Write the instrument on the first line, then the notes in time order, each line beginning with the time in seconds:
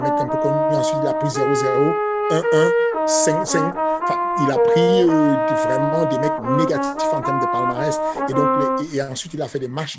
trombone
0.00 D4
0.27 D#4
1.34 G#4
2.42 A#4
2.93 D#4
3.47 C#4
3.75 D#4
4.01 F4
4.53 A#3
5.08 D#4
6.44 C4
6.71 C#4
6.96 D#4
7.22 F4
7.75 D#4
8.17 C#4
8.31 C4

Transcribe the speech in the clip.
mecs un peu connus. Ensuite, il a pris 0, 0, 1, 1, 5, 5. Enfin, il a pris euh, vraiment des mecs négatifs en termes de palmarès. Et donc, et, ensuite, il a fait des matchs